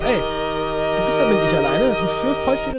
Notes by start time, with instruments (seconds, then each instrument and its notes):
0.00 cello D#3, viola G4, violin A#4 D#5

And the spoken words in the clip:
ey, du bist damit nicht alleine. Das sind für voll viele